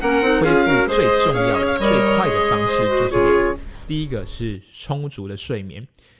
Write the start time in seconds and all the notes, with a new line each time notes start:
0.00 A#3 C#4 A#4 F#5
0.20 C4 D#4
0.42 C#4 F4 G#4 F5
0.65 F#4 A#4
0.86 G#3 G#4 C5 D#5
1.32 C#4 C#5 F5
1.53 D#5
1.67 F5
1.79 G3 A#4 D#5
2.23 G#3 G#4
2.66 C5
2.87 F#4
3.10 C#3 F4 G#4 C#5